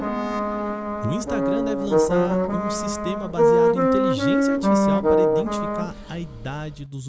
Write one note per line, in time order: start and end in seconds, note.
0.00 1.25 G#3
1.25 1.88 C#3
1.89 2.08 D#3
2.08 2.28 F3
2.28 2.47 F#3
2.47 3.31 G#3
3.36 3.74 A#3
3.74 4.16 C4
4.16 4.58 C#4
4.62 5.02 G3
5.02 5.44 D#3
5.44 5.86 G#3